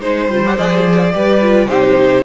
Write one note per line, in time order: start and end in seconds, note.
0.00 0.28 G#3
0.00 0.28 D#4
0.00 0.56 C5
0.00 1.12 C5
0.28 0.56 G3
0.28 0.43 F4
0.45 0.58 G4
0.58 1.14 F3
0.58 1.12 G#4
0.58 1.67 D5
1.12 1.69 G3
1.12 1.40 G4
1.12 1.69 B4
1.42 1.68 F4
1.67 2.22 C3
1.67 2.22 D#4
1.67 2.22 G4
1.67 2.22 C5